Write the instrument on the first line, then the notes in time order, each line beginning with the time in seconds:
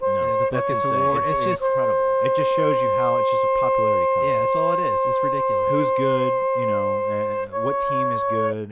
saxophone
0.00 C5
0.51 C#5
1.59 C5
7.49 C#5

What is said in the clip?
No. you know, the That's Butkus. Award. it's, It's, just incredible. It just shows you how it's just a popularity contest. yeah, that's all it is. It's ridiculous. Who's good? You know, uh, what team is good?